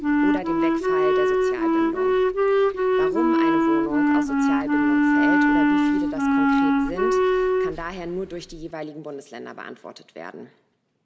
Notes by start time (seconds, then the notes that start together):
0.00 D4
0.41 E4
0.80 F#4
1.56 E4
1.92 F#4
2.34 G4
2.73 F#4
3.11 E4
3.88 D4
4.24 C#4
4.65 D4
6.13 C#4
6.94 F#4